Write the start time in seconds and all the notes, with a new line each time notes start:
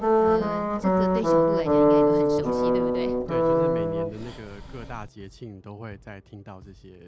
0.00 A3
0.39 G#3
0.83 F#3
1.22 E3
1.64 D3
2.42 B2
3.27 E3